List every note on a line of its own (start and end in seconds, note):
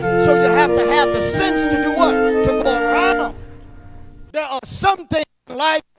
0.00 0.65 F3
0.00 1.32 F4
0.00 0.67 A4
0.00 0.65 F5
0.65 1.31 A#3
0.65 2.00 A#4
0.65 1.31 D5
1.32 1.62 D#4
1.32 2.64 D#4
1.32 1.97 G5
1.62 1.95 D4
1.95 2.61 C4
1.95 2.63 A4
1.95 2.30 F5
2.32 2.64 D#5
2.62 3.28 A#3
2.62 3.30 D4
2.62 3.29 A#4
2.62 3.30 F5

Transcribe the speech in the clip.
So you have to have the sense to do what? To go around. There are some things in life